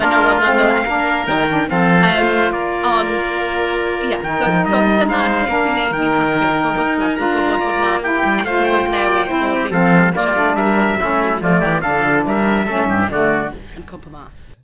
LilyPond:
<<
  \new Staff \with { instrumentName = "trumpet" } { \time 4/4 \tempo 4 = 142 ais'4 f''2 g''4 | f''2 d''2~ | d''2 g''4 dis''4 | f''2 g''2~ |
g''8 gis''8 ais''2 g''4 | f''8 g''2~ g''8 f''4 | d''4 e''2 d''4 | f''4 e''2 d''4 | }
  \new Staff \with { instrumentName = "oboe" } { \time 4/4 f'2 ais'2 | a'4 c''4 ais'2~ | ais'1 | c''4 ais'2.~ |
ais'2 d''4 g'4 | c''4 d''4 c''8 g'8 a'4 | f'4 ais'4 e'4 f'8 g'8 | a'4 ais'4 a'8 g'8 fis'4 | }
  \new Staff \with { instrumentName = "saxophone" } { \time 4/4 d'4 c'4 d'4 dis'8 d'8 | c'4 f'2.~ | f'2 dis'2~ | dis'4 d'4 dis'2~ |
dis'4 f'2 e'4 | f'2 e'4 c'4 | ais8 d'4. cis'4 a4 | d'2 cis'4 a4 | }
  \new Staff \with { instrumentName = "cello" } { \time 4/4 ais4 a4 ais4 dis4 | f4 a4 ais2~ | ais2 dis8 f8 g4 | gis4 ais4 dis2 |
dis'4 d'4 ais4. g8 | a4 ais4 c'4 f4 | ais8 a8 g4 a4 f8 e8 | d4 g4 a8 g,8 d4 | }
>>